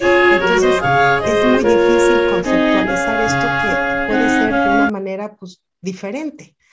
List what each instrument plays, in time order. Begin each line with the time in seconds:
0.00 tuba C#4, viola F4, oboe G#4, clarinet C#5
0.39 tuba F#3, viola F#4, oboe A#4
0.61 oboe C5, clarinet D#5
0.77 tuba C#3, viola G#4, oboe C#5, clarinet F5
1.19 tuba G#3, oboe C5, clarinet D#5
1.41 viola F#4
1.61 tuba A#3, viola F4, oboe A#4, clarinet C#5
2.43 tuba C4, viola D#4, oboe G#4, clarinet D#5
2.85 viola C#4, tuba C#4, clarinet F5
3.26 tuba C#3
3.69 tuba C#4
4.09 tuba C4, viola D#4, clarinet F#5
4.47 tuba C#4, viola C#4, clarinet F5